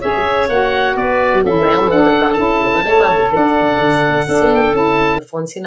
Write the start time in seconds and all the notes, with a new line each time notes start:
0.00 C#4 G#4 C#5 E5
0.48 A#3 F#4 F#5
0.95 B3 B4 D5
1.43 C#4 E4 A4 E5
1.90 D4 F#5
2.33 C#4 E4 A5
2.84 A3 A4 C#5
3.35 D4 D5 F#5
3.78 D3
4.26 D4 A4
4.53 G5
4.73 C#4 E4 A5